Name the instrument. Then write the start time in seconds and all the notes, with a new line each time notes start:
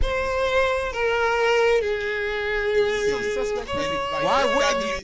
violin
0.02 C5
0.93 A#4
1.81 G#4
3.67 C#5